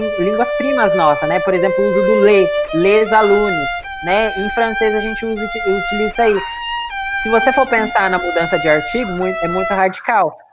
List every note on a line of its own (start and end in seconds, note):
0.00 1.54 D5
1.54 2.28 C5
2.28 2.67 D5
2.67 3.05 D#5
3.05 3.82 F5
3.83 5.35 G5
5.35 6.12 F5
6.14 6.33 G5
6.34 6.90 A#5
6.90 7.66 G5
7.66 9.20 F5
9.22 9.79 E5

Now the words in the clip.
línguas primas nossa, né? Por exemplo, o uso do le, les alunos, né? Em francês a gente usa, utiliza isso aí. Se você for pensar na mudança de artigo, muito, é muito radical